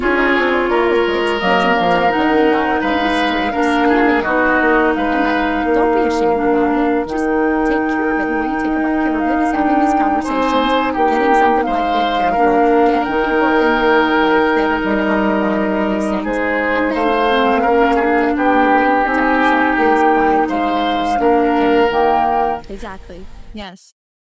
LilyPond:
<<
  \new Staff \with { instrumentName = "flute" } { \time 4/4 \tempo 4 = 85 cis''2 dis''8 f''8 fis''4 | f''2 dis''4 f''4~ | f''2 g''2~ | g''4 f''8 g''4 gis''4 g''8~ |
g''8 f''2 g''4.~ | g''4 dis''2 c''4 | f''2 g''4 gis''4 | g''4 f''2 g''4 | }
  \new Staff \with { instrumentName = "oboe" } { \time 4/4 gis'4 ais'2. | b'4 ais'8 gis'8 fis'4 b'4 | ais'1~ | ais'2~ ais'8 c''4 g'8~ |
g'8 c''4 ais'2~ ais'8~ | ais'2. gis'4 | c''4 ais'8 gis'8 g'2~ | g'4 c''4 ais'2 | }
  \new Staff \with { instrumentName = "clarinet" } { \time 4/4 f'2 ais4 dis'4~ | dis'4 d'4 dis'2~ | dis'4 d'4 dis'2~ | dis'1~ |
dis'4. d'4 dis'4.~ | dis'1~ | dis'8 c'8 cis'8 d'4. dis'4~ | dis'2 d'4 ais4 | }
  \new Staff \with { instrumentName = "bassoon" } { \time 4/4 cis'8 c'8 ais8 gis8 fis8 f8 dis4 | gis4 ais4 b8 ais8 gis4 | ais2 dis2~ | dis16 dis'4~ dis'16 d'4 c'4 ais8~ |
ais8 gis4 ais4 dis4.~ | dis4 g2 gis4 | a4 ais4 b4 c'4 | ais4 gis4 ais4 dis4 | }
>>